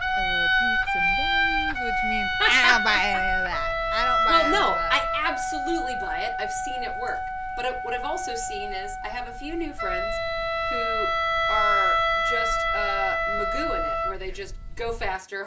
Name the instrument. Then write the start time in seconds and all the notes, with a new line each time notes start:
oboe
0.00 F#5
0.86 G5
1.74 F#5
3.51 E5
5.21 F#5
9.78 E5